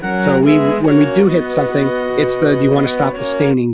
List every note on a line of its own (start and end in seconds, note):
0.00 0.44 F#3
0.00 0.42 C#4
0.00 0.42 A#4
0.00 0.43 F#5
0.42 0.85 G#3
0.42 0.85 B3
0.42 0.83 G#4
0.42 0.83 E5
0.83 1.26 A#3
0.83 1.26 C#4
0.83 3.53 F#4
0.83 1.25 C#5
1.26 2.09 B3
1.26 3.13 B3
1.26 3.11 D#5
2.09 2.72 B2
2.74 3.15 B3
3.11 3.54 A#3
3.11 3.54 C#4
3.11 3.53 C#5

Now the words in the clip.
So we when we do hit something, it's the do you want to stop the staining?